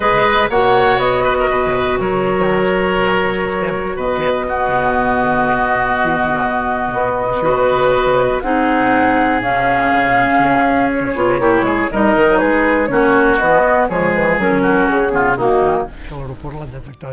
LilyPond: <<
  \new Staff \with { instrumentName = "flute" } { \time 4/4 \tempo 4 = 121 dis''4 fis''4 dis''2 | cis''1 | dis''1~ | dis''1~ |
dis''4 fis''2 f''4~ | f''2 cis''2 | dis''4 b'4 cis''4 dis''4 | cis''8 b'8 ais'4 gis'4 fis'4 | }
  \new Staff \with { instrumentName = "oboe" } { \time 4/4 b'4 cis''4. b'16 ais'16 b'4 | ais'1 | b'4 fis'2.~ | fis'2. b'4~ |
b'4 gis'2.~ | gis'2. g'8 gis'8 | ais'4 gis'4 fis'2 | gis'4. fis'4 f'8 dis'4 | }
  \new Staff \with { instrumentName = "clarinet" } { \time 4/4 gis'4 fis'2.~ | fis'1~ | fis'4 b2.~ | b2. fis'4~ |
fis'4 dis'2 cis'4~ | cis'2~ cis'8 f'8 e'4 | dis'2 cis'4 b4 | gis4 cis'4. b8 ais4 | }
  \new Staff \with { instrumentName = "bassoon" } { \time 4/4 gis4 ais4 b4 b,4 | fis1 | b,1~ | b,2 b2~ |
b4 c'2 cis'4 | cis4 cis'4. b8 ais8 gis8 | g8 dis8 gis4 ais4 b4 | f4 fis4 cis4 dis4 | }
>>